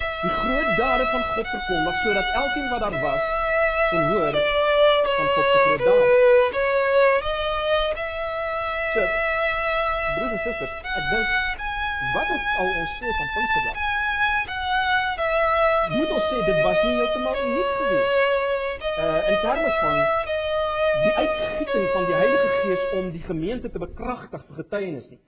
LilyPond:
\new Staff \with { instrumentName = "violin" } { \time 4/4 \tempo 4 = 83 e''2 fis''2 | e''2 d''4 cis''4 | b'4 cis''4 dis''4 e''4~ | e''2. fis''4 |
gis''2 a''4 gis''4 | fis''4 e''4 dis''2 | cis''2 dis''4 e''4 | dis''2 cis''2 | }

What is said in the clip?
die groot dade van God verkondig sodat elkeen wat daar was kon hoor van God se groot dade. So broers en susters, ek dink wat ook al ons sê van Pinksterdag moet ons sê dit was nie heeltemal uniek geweest uh in terme van die uitgieting van die Heilige Gees om die gemeente te bekragtig vir getuienis nie.